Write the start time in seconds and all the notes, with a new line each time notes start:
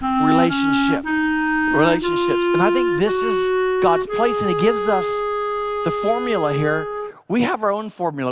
0.00 C4
0.48 C#4
1.04 D#4
2.00 F4
3.04 F#4
4.07 G#4